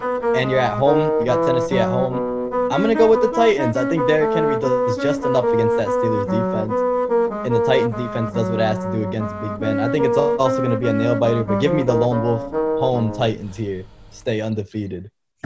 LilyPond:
\new Staff \with { instrumentName = "bassoon" } { \time 4/4 \tempo 4 = 144 b8 ais8 gis4 dis4 e4 | fis4 b,4 b8 cis'8 dis'8 b8 | e'8 dis'8 cis'8 b8 a4 b4 | cis'8 b8 ais4 b4 fis4 |
b4 ais8 gis8 ais4 gis4 | fis2 gis4 cis'4 | ais4 c'4 cis'4 gis8 g8 | f8 dis8 cis4 dis4 gis,4 | }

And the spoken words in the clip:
And you're at home. You got Tennessee at home. I'm gonna go with the Titans. I think Derrick Henry does just enough against that Steelers defense, and the Titans defense does what it has to do against Big Ben. I think it's also gonna be a nail biter, but give me the lone wolf home Titans here to stay undefeated.